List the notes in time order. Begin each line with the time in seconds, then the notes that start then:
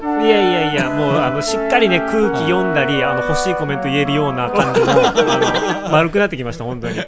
0.00 D4 A4 F#5
0.71 G#3 B4 E5
1.45 A3 C#4 A4
1.86 G4
2.20 A#3 F#4 F#5
2.56 E5
2.91 B3 D5
3.66 F#3 A#3 C#5
4.03 E4
4.39 G#3 B3 D#4 B4
4.76 C#4 F4
5.12 D#3 D#4 G4 A#4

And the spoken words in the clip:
いやいやいや、もう、あの、しっかりね、空気読んだり、あの、欲しいコメント言えるような感じの、 あの、丸くなってきました、本当に。